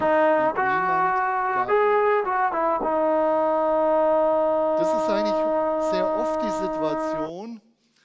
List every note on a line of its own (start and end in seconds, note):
0.00 0.55 D#4
0.56 1.68 F#4
1.68 2.24 G#4
2.25 2.52 F#4
2.52 2.80 E4
2.82 7.30 D#4